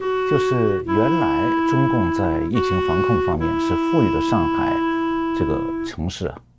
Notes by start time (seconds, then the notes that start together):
0.00 F#4
0.85 E4
2.52 F#4
3.37 E4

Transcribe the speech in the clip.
就是原来中共在疫情防控方面是赋予了上海这个城市啊。